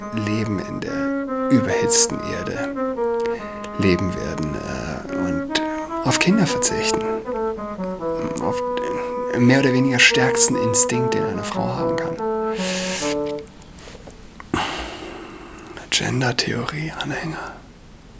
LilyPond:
\new Staff \with { instrumentName = "bassoon" } { \time 4/4 \tempo 4 = 143 gis2 cis'4 c'4 | ais4 gis4 cis'8 c'8 ais4 | gis1 | cis'4 dis'4 e'8 dis'8 cis'8 b8 |
a4~ a16 b16 a8 gis8 fis8 e4 | b1 | ais4 b4 a4 gis8 fis8 | e4 a4 fis4 d4 | }